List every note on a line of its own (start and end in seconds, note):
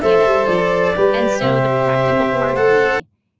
0.00 0.25 A3
0.00 0.94 A4
0.00 0.94 C5
0.00 0.46 E5
0.25 0.47 G3
0.46 0.94 F3
0.46 1.38 D5
0.94 1.41 G3
0.94 2.56 G4
0.94 1.40 B4
1.39 2.09 C3
1.39 3.00 C5
1.39 2.55 E5
2.09 2.32 C4
2.32 2.55 B3
2.55 3.00 A3
2.55 3.00 A4
2.55 3.00 F#5